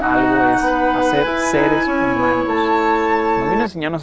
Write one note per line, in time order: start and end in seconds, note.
0.00 0.60 D#4
0.00 1.22 D#4
0.00 0.62 F#4
0.00 1.21 F#5
0.60 1.21 B3
0.60 1.86 B4
1.21 3.66 E4
1.21 1.54 E4
1.21 2.43 G#5
1.54 1.84 D#4
1.86 2.16 C#4
1.86 3.66 C#5
2.16 2.46 B3
2.46 3.66 A3
2.46 3.66 A5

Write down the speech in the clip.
algo es a ser seres humanos. No vino a enseñarnos